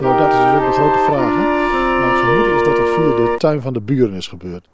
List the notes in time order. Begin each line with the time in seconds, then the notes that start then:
0.00 D#4 G4 A#4 G5
0.58 C5 A5
1.11 D4 F4 D5 A#5
1.71 C4
2.25 A#3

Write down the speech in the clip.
Nou, dat is dus ook de grote vraag. Hè? Nou, het vermoeden is dat het via de tuin van de buren is gebeurd.